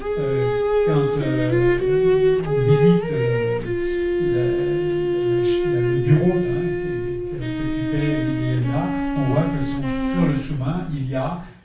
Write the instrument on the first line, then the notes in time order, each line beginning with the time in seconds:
viola
0.00 G#4
1.21 D#4
1.50 F4
1.79 F#4
2.45 G#4
3.02 A#4
3.64 F4
7.40 D#4
8.63 C#4
9.81 C4